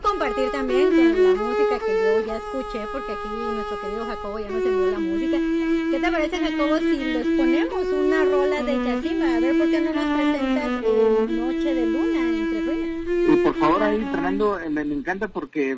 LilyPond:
\new Staff \with { instrumentName = "viola" } { \time 4/4 \tempo 4 = 133 gis'4. fis'8 e'8 fis'8 gis'4 | a'4 gis'2.~ | gis'2 fis'4 e'4~ | e'2 dis'4 e'8 dis'8 |
e'4 fis'2 b4 | e'2 d'4 c'8 b8 | a4 e'2.~ | e'4 f'4 e'8 d'8 cis'4 | }